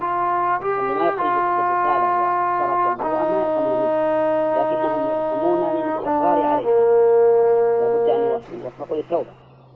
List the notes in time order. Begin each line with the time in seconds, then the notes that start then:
0.00 F4
0.61 G4
1.17 F4
3.02 D#4
6.04 D4
6.62 A#3